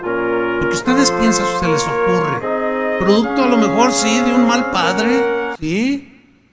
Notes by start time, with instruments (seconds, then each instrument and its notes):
0.00 bassoon A#2, trombone C#4, clarinet F4, trumpet A#4
0.83 bassoon F3, trombone F4, clarinet A4, trumpet C5
1.60 bassoon A#3, clarinet A#4, trumpet C#5
2.38 bassoon C4, trombone D#4, clarinet G#4, trumpet D#5
3.20 trombone C#4, bassoon C#4, trumpet F5
3.99 bassoon C4
4.77 bassoon A#3, clarinet A#4, trumpet F#5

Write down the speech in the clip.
lo que ustedes piensan se les ocurre, producto a lo mejor sí de un mal padre, sí,